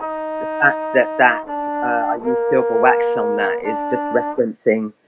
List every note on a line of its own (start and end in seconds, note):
0.00 1.46 D#4
1.46 2.20 D4
2.22 3.63 A#3
3.63 4.36 D4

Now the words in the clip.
the fact that that uh, I use silver wax on that is just referencing